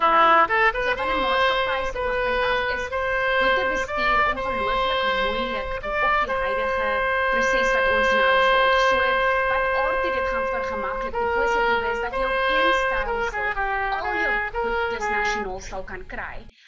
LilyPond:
\new Staff \with { instrumentName = "oboe" } { \time 4/4 \tempo 4 = 124 e'4 a'8 b'8 c''2 | b'2 c''2 | d''4 c''2. | d''4 c''2.~ |
c''1~ | c''2. ais'4~ | ais'4 c''2 ais'8 gis'8 | g'4 gis'4 ais'4 gis'4 | }